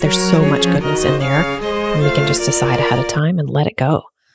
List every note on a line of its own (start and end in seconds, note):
0.00 0.60 F#3
0.00 0.39 F#4
0.00 0.40 A#4
0.00 0.80 C#5
0.40 0.80 C#4
0.40 0.79 G#4
0.60 0.80 F3
0.79 1.20 D#3
0.79 1.20 F#4
0.79 0.99 A#4
0.79 1.19 D#5
1.01 1.20 C5
1.19 1.60 C#3
1.19 1.99 G#4
1.19 1.60 C#5
1.19 1.59 F5
1.60 1.96 G#3
1.60 2.37 C5
1.60 2.00 D#5
1.96 2.36 A3
1.96 3.19 F4
1.96 2.37 F5
2.37 3.18 A#3
2.37 3.17 A#4
2.37 3.17 D5